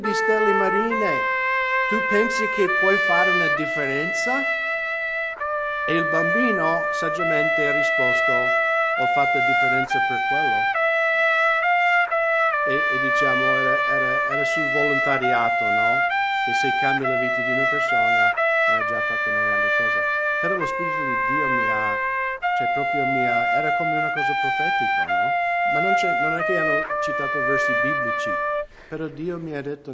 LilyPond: \new Staff \with { instrumentName = "trumpet" } { \time 4/4 \tempo 4 = 67 a'4 c''2 d''4 | e''2 d''2 | e''2 f''4 g''4 | e''4 f''8 e''8 d''2 |
e''4 f''4 g''4 e''4 | f''8 e''8 d''2 c''4~ | c''4 f''2 g''4 | f''4. dis''8 d''2 | }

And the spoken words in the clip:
di stelle marine, tu pensi che puoi fare una differenza? E il bambino saggiamente ha risposto, ho fatto differenza per quello. E, e diciamo, era, era, era, sul volontariato, no? Che se cambi la vita di una persona, hai già fatto una grande cosa. Però lo Spirito di Dio mi ha, cioè proprio mi ha, era come una cosa profetica, no? Ma non, non è che hanno citato versi biblici, però Dio mi ha detto